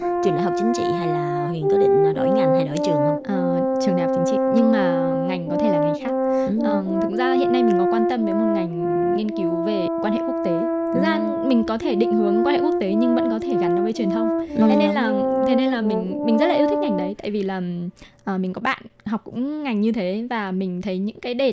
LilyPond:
\new Staff \with { instrumentName = "horn" } { \time 4/4 \tempo 4 = 112 f'2. g'4 | c'4 d'4 c'2~ | c'2~ c'16 d'4 c'8.~ | c'16 d'8 e'8 f'2 e'8.~ |
e'16 f'4 e'2~ e'8.~ | e'2 f'2 | e'4 f'4 e'4 d'4 | c'4. a8 d'2 | }